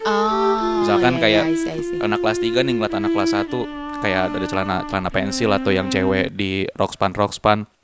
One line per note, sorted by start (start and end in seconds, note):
0.00 0.29 A4
0.29 0.58 G4
0.60 1.14 F4
1.14 1.72 E4
1.73 2.89 F4
2.89 3.47 E4
3.47 5.08 D4
5.13 6.29 C4